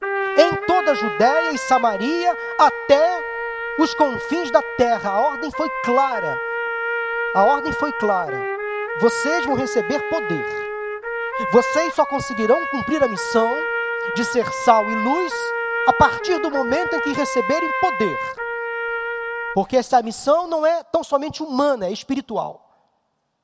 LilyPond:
\new Staff \with { instrumentName = "trumpet" } { \time 4/4 \tempo 4 = 98 g'4 gis'4 ais'8 c''8 ais'4~ | ais'1~ | ais'4 c''4 ais'2~ | ais'4. g'8 gis'8 ais'4 gis'8~ |
gis'2 ais'8 c''4 cis''8~ | cis''4. ais'2 c''8~ | c''4 ais'4. gis'8 ais'4 | c''2 ais'2 | }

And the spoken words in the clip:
em toda a Judéia e Samaria, até os confins da terra. A ordem foi clara. A ordem foi clara. Vocês vão receber poder. Vocês só conseguirão cumprir a missão de ser sal e luz a partir do momento em que receberem poder. Porque essa missão não é tão somente humana, é espiritual.